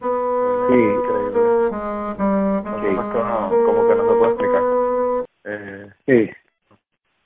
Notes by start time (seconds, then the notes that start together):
0.01 B3
1.32 A#3
1.70 G#3
2.17 G3
2.63 G#3
3.48 A#3
4.35 B3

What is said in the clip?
Verdad Sí. increíble. Son Sí. cosas que uno como que no se puede explicar. Eh, Sí.